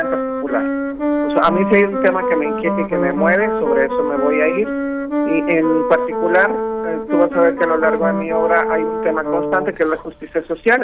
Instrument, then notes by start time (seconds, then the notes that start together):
bassoon
0.00 C4
0.45 C#4
0.98 D4
1.46 G3
1.90 C4
2.19 B3
2.42 A3
2.63 G3
2.89 F3
3.14 G3
3.38 A3
3.63 A#3
3.87 B3
4.14 C4
4.61 C#4
5.08 D4
5.61 B3
6.09 A3
7.07 D4
7.29 C#4
7.56 B3
7.79 A3
7.99 G3
8.28 A3
9.22 D3